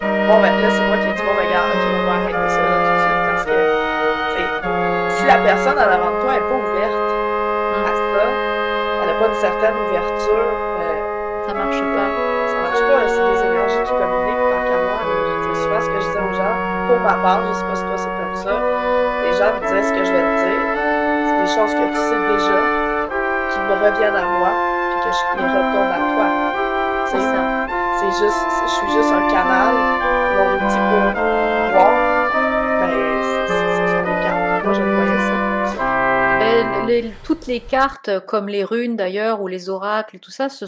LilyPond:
<<
  \new Staff \with { instrumentName = "trumpet" } { \time 4/4 \tempo 4 = 52 dis''2 f''4 fis''4 | f''4 dis''2.~ | dis''2 e''4 fis''8. e''16 | dis''4 cis''2. |
d''4 e''4 fis''2 | g''4 a''4 g''2 | a''2 g''4 f''4 | dis''4 d''8 dis''16 f''16 d''4 c''4 | }
  \new Staff \with { instrumentName = "oboe" } { \time 4/4 ais'4 c''4 d''4 dis''4 | cis''4 c''2.~ | c''2 cis''2 | b'2 ais'2 |
b'4 a'2 d''4 | c''1~ | c''4 d''4. b'8 c''8 d''8~ | d''8 c''4 b'16 a'16 b'4 g'4 | }
  \new Staff \with { instrumentName = "trombone" } { \time 4/4 dis'4 gis'2 ais'4 | gis'1~ | gis'2. fis'4~ | fis'4 gis'4 fis'2~ |
fis'4 e'4 d'4 a'4 | g'4 f'4 e'8 f'8 g'8 e'8 | f'2~ f'16 g'16 f'8 dis'8 d'8 | dis'8 g'8 gis'8 d'8 g'8 f'8 e'4 | }
  \new Staff \with { instrumentName = "bassoon" } { \time 4/4 g4 gis8 fis8 f4 dis4 | f8 fis8 gis2.~ | gis2 cis'8 b8 ais4 | b4 e4 fis2 |
b4 cis'4 d'2 | e'4 f'4 c'8 d'8 e'8 c'8 | f'8 e'8 d'8 c'8 b8 g8 a8 b8 | c'4 f4 g4 c4 | }
>>